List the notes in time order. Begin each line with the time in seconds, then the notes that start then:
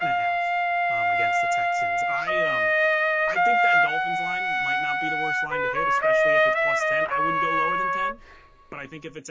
0.00 F5
2.26 D#5
3.35 F5
3.87 F#5
5.50 B4
5.73 C#5
6.01 D#5
6.54 E5
6.80 D#5
7.09 C#5